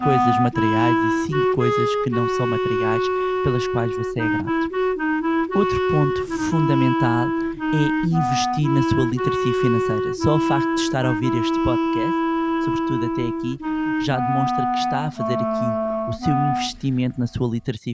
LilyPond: \new Staff \with { instrumentName = "clarinet" } { \time 4/4 \tempo 4 = 115 b4 e'4. fis'8 gis'4 | fis'1 | dis'8 e'8 fis'8 dis'8 e'8 fis'4. | e'16 dis'16 e'2 dis'4 b8~ |
b8 e'4 fis'2 e'8~ | e'4 dis'8 e'2~ e'8~ | e'2 dis'4 b4~ | b4 a2 b4 | }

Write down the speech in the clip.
coisas materiais e 5 coisas que não são materiais pelas quais você é grato. Outro ponto fundamental é investir na sua literacia financeira. Só o facto de estar a ouvir este podcast, sobretudo até aqui, já demonstra que está a fazer aqui o seu investimento na sua literacia